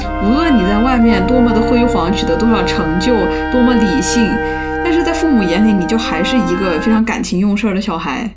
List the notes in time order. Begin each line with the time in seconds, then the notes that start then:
0.00 G#3 D#4 C5 F5
1.00 A#3 D4 A#4
2.02 D#3 D#4 G5
5.01 D#4
6.01 C4 C5
6.51 G#5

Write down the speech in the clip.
无论你在外面多么的辉煌，取得多少成就，多么理性，但是在父母眼里，你就还是一个非常感情用事儿的小孩。